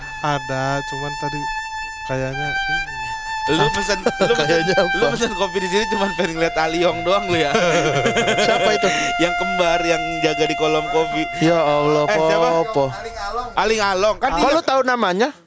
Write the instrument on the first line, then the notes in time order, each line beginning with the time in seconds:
violin
0.00 A5
2.32 G5
2.86 A5
4.02 G5
5.18 A5
6.35 F5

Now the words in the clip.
Ada, cuman tadi kayaknya ini ya. Lu pesen lu pesen, lu pesen kopi di sini cuman pengen lihat Aliong doang lu ya. Siapa itu? yang kembar yang jaga di kolom kopi. Ya Allah, Eh, siapa? Popo. Aling Along kan Kok dia lu tahu namanya?